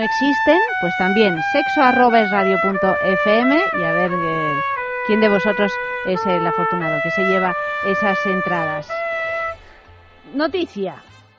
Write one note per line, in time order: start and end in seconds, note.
0.00 0.68 A5
0.68 1.36 F#5
1.36 2.04 G5
2.08 2.37 F#5
2.37 2.71 E5
2.73 3.41 D5
3.41 3.73 E5
3.73 4.07 D5
4.08 4.76 C#5
4.76 6.12 B4
6.14 6.80 A4
6.80 7.47 E5
7.47 8.83 D5
8.89 9.57 E5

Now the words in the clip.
existen, pues también sexo arroba es fm y a ver eh, quién de vosotros es el afortunado que se lleva esas entradas. Noticia.